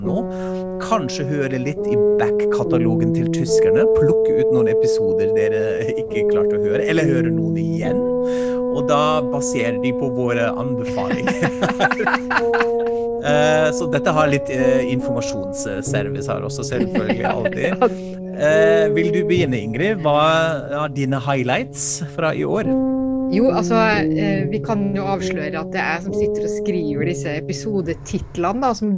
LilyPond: \new Staff \with { instrumentName = "tuba" } { \time 4/4 \tempo 4 = 69 fis2 gis4 e4 | a2. gis4 | e4 b2.~ | b2~ b16 ais4 b8.~ |
b16 cis'8 b8 cis'4 cis4 fis8.~ | fis4~ fis16 gis4 cis4.~ cis16~ | cis2 c'4 f8 dis8 | cis4 fis4 gis4 cis4 | }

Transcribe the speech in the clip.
nå. Kanskje høre litt i back-katalogen til tyskerne. Plukke ut noen episoder dere ikke klarte å høre, eller høre noen igjen. Og da baserer de på våre anbefalinger. Uh, så dette har litt uh, informasjonsservice her også, selvfølgelig. alltid. Uh, vil du begynne, Ingrid? Hva er dine highlights fra i år? Jo, altså, vi kan jo avsløre at det er jeg som sitter og skriver disse episodetitlene, da, som